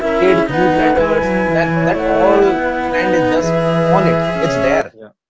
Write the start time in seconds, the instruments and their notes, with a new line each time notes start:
0.00 cello C#4 E4, horn A#4, flute E5
0.23 horn G#4
0.46 cello B3 D#4, horn B4, flute F#5
0.75 cello A3
0.97 cello G#3 E4, flute G#5
1.22 cello F#3
1.48 cello E3
1.73 horn C#5
1.84 horn D#5
1.93 cello A3, horn C#5, flute F#5
2.42 cello B3, horn B4
2.91 cello D#4
3.39 cello E3 G#4, flute E5
4.34 cello C#4, horn C#5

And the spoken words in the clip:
paid newsletters that that all trend is just on it it's there yeah